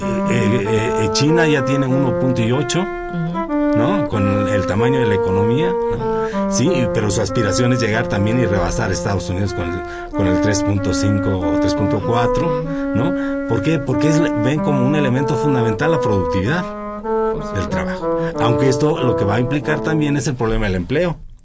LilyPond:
\new Staff \with { instrumentName = "bassoon" } { \time 4/4 \tempo 4 = 95 g4 a4 ais8 c'8 f4 | f'4~ f'16 e'16 d'4 c'4 ais8~ | ais4. a8 g8 f4 c'8~ | c'8 f2~ f8 f'4 |
d'4 cis'4 d'4 b4 | cis'2 d'4 g4 | a4 b4 gis4 a8 gis8 | fis8 e8 d4 e4 a,4 | }